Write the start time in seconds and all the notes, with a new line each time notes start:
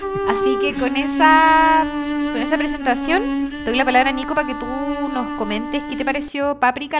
0.00 G4
0.73 C#4
1.41 D4
2.79 C#4
3.50 D4